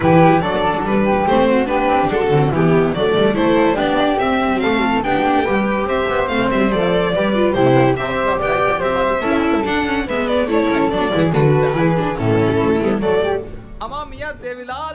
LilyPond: <<
  \new Staff \with { instrumentName = "violin" } { \time 4/4 \tempo 4 = 143 b'4 d''4 b'4 c''4 | b'4 a'4 g'4 d''4 | c''4 d''4 e''4 f''4 | g''2 e''4 f''8 e''8 |
d''2 c''4 e''4 | g''4 e''2 fis''4 | e''8 d''8 cis''4 d''4 b'4~ | b'4 a'2 d''4 | }
  \new Staff \with { instrumentName = "flute" } { \time 4/4 g'4 a'4. g'4 fis'8 | g'4 fis'4 e'4 d'4 | a'4 g'2 a'4 | g'4 b'4 c''2~ |
c''4 b'4 g'4 c''4 | d''4 c''4 a'2 | b'4 a'4. gis'8 a'4 | gis'4 e'2 a'8 g'8 | }
  \new Staff \with { instrumentName = "viola" } { \time 4/4 e'4 d'2 c'4 | d'4. c'8 b4 a4 | e'4 d'4 c'2 | d'4 g'2 c'4 |
a'4 g'8 f'8 e'4 g'4~ | g'2 e'4 d'8 cis'8 | b4 e'4 d'8 e'8 fis'4 | e'8 d'8 cis'4. b8 a4 | }
  \new Staff \with { instrumentName = "double bass" } { \time 4/4 e4 fis4 g4 a4 | b8 c'8 d'8 d8 e4 fis8 g8 | a4 b4 c'4 a4 | b4 g4 c'8 b8 a8 g8 |
f4 g4 c4 c'4 | b4 c'4 cis'4 d'4 | gis4 a8 cis'8 fis8 e8 d4 | e4 a,4 a8 g8 fis4 | }
>>